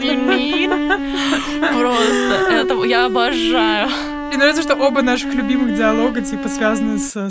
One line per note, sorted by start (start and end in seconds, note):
0.00 0.47 B3
0.48 0.94 D4
0.94 1.42 C#4
1.45 1.90 D4
1.90 2.36 B3
2.36 3.30 F#4
3.30 3.77 E4
3.80 5.20 D4
5.20 5.67 C#4
5.67 6.13 D4
6.13 7.07 C#4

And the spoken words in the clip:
you need? Просто. Это я обожаю. Мне нравится, что оба наших любимых диалога, типа, связаны с